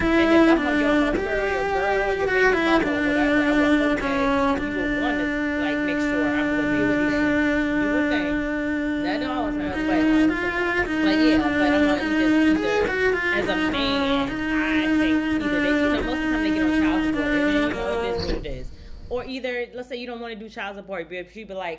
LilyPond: \new Staff \with { instrumentName = "cello" } { \time 4/4 \tempo 4 = 105 e'4 d'4 g'2 | fis'8 e'8 d'2 cis'4 | d'1~ | d'1~ |
d'4 dis'4 f'4 dis'4 | d'4 dis'4 gis'8 fis'8 f'8 dis'8 | cis'4 dis'2 d'4 | dis'2 d'4 ais4 | }